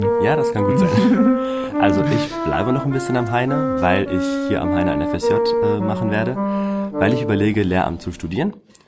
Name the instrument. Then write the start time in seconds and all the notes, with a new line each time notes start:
bassoon
0.00 A#3
0.54 B3
1.13 C4
1.71 D4
2.29 E4
2.90 F4
3.46 C4
4.04 C#4
4.61 D4
5.20 A#3
5.77 F#3
6.33 G3
6.90 D3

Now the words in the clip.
Ne? Ja, das kann gut sein. also ich bleibe noch ein bisschen am Heine, weil ich hier am Heine ein FSJ äh, machen werde, weil ich überlege, Lehramt zu studieren